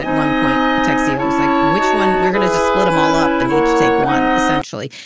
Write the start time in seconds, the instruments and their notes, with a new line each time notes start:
0.00 bassoon C4, clarinet D#4, oboe D#5, flute G#5
1.16 bassoon C#4, clarinet E4, oboe C#5, flute A5
1.74 bassoon D#4, clarinet F#4
2.31 bassoon E4, clarinet G#4, oboe B4, flute G#5
2.88 bassoon C#4, clarinet E4
3.48 bassoon A#3, oboe C#5, flute F#5
4.03 bassoon C4, clarinet D#4, oboe D#5